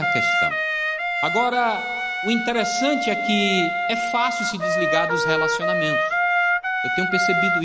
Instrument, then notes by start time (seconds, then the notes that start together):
trumpet
0.01 F5
0.50 D#5
0.98 F5
1.51 F#5
2.53 F5
4.59 D#5
5.09 A#4
5.60 D#5
6.10 F5
6.62 F#5
7.11 F5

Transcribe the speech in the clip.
a questão. Agora, o interessante é que é fácil se desligar dos relacionamentos. Eu tenho percebido